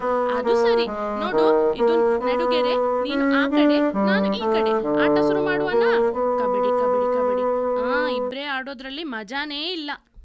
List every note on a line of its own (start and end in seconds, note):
0.00 0.43 B3
0.44 0.86 A#3
0.86 1.29 G#3
1.30 1.74 D#3
1.77 2.19 A#3
2.19 3.07 B3
3.07 3.50 C#4
3.50 3.93 D4
3.93 4.37 G3
4.39 4.82 A3
4.82 5.69 D3
5.70 6.12 A#3
6.12 8.31 B3